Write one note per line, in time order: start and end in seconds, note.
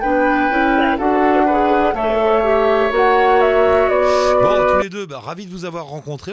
0.00 0.49 B3
0.00 0.50 D4
0.00 0.97 B4
0.00 0.97 G5
0.49 0.97 C#4
0.49 0.98 E4
0.97 1.93 D4
0.97 1.46 F#4
0.97 1.45 A4
0.97 1.95 F#5
1.45 1.94 G#4
1.45 1.94 B4
1.93 2.89 A3
1.93 2.42 A4
1.93 4.36 C#5
1.93 2.91 E5
2.43 2.91 G4
2.91 3.87 A#3
2.91 4.82 F#4
2.91 3.41 F#5
3.41 3.89 E5
3.88 4.82 B3
3.88 4.82 D5
4.37 4.82 B4